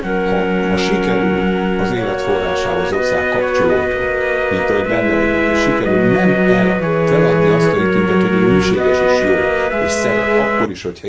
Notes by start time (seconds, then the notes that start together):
0.00 F#3 C#4 A#4 F#5
1.97 A#3 F#4 C#5
2.92 B3 B4 D#5
3.41 C#5
3.68 D#5
3.92 A#3
4.85 G#3 E4 E5
5.84 F#3 F#4 D#5
6.79 E3 G#4 C#5
7.75 F#3 F#4 A#4
8.74 B3 B4 D#5
9.24 A#3
9.70 G#3 G#4 E5